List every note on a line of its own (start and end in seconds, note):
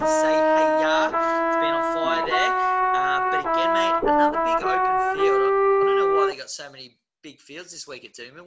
0.00 1.12 D#4
1.12 2.27 E4
2.30 3.45 F#4
3.45 4.02 E4
4.04 4.33 D4
4.33 4.62 E4
4.62 5.18 F#4
5.18 6.33 G4